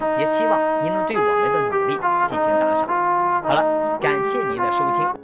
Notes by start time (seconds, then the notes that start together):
0.00 D#4
1.14 G#4
1.71 G4
2.02 F4
2.30 D#4
2.88 F4
3.43 D#4
4.01 G4
4.57 F4